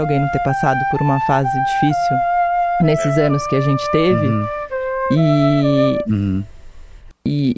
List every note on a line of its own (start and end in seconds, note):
0.00 0.47 F5
0.47 0.94 G5
0.94 1.40 A5
1.42 1.89 G5
1.89 2.82 F5
2.82 3.28 E5
3.28 4.69 D5
4.70 5.16 C5
5.16 5.61 E5
5.61 6.08 D5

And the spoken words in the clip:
alguém não ter passado por uma fase difícil nesses é. anos que a gente teve. Uhum. E, uhum. e,